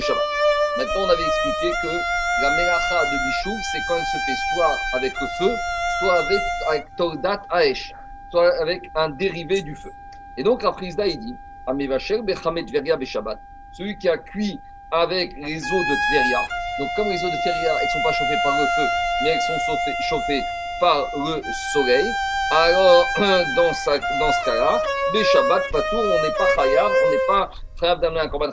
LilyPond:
\new Staff \with { instrumentName = "violin" } { \time 4/4 \tempo 4 = 70 d''4 dis''4 f''2 | g''2 f''2 | g''1~ | g''1~ |
g''2~ g''16 gis''4 f''8.~ | f''1~ | f''4 g''2. | f''8 dis''8 cis''4 dis''8. cis''16 c''4 | }